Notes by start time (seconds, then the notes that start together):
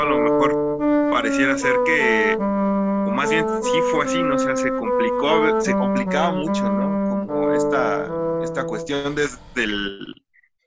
0.00 D3
0.78 D4
1.17 C#4
1.60 B3
1.97 A3
2.37 G3
3.21 A3
3.60 B3
4.03 C4
4.83 B3
5.25 A3
5.64 G3
6.04 F#3
6.44 G3
7.27 D3
8.05 E3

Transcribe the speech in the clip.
A lo mejor pareciera ser que o más bien sí fue así, ¿no? O sea, se complicó, se complicaba mucho, ¿no? Como esta, esta cuestión desde el,